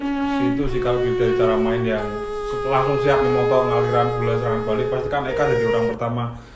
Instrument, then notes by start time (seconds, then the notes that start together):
viola
0.00 C#4
0.68 F#4
1.97 G#4
5.29 A#4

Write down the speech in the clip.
situ sih kalau dari cara main yang langsung siap memotong aliran bola serangan balik. Pasti kan Eka jadi orang pertama